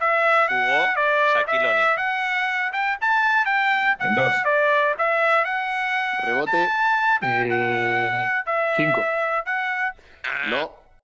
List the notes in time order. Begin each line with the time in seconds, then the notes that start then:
0.00 E5
0.48 F#5
0.95 D5
1.47 E5
1.97 F#5
2.72 G5
3.01 A5
3.45 G5
3.99 F#5
4.44 D5
4.98 E5
5.44 F#5
6.45 A5
7.21 G5
7.49 F#5
8.45 E5
9.45 F#5